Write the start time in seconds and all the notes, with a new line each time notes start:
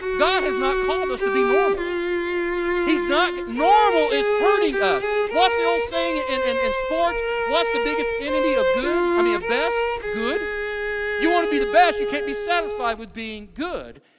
0.00 F#4
1.20 G4
1.76 F4
3.55 A#4
4.10 G#4
4.72 G4
5.01 G#4
5.29 A#4
5.91 C5
7.05 A#4
8.26 C5
8.83 F4
9.40 A#4
10.01 G#4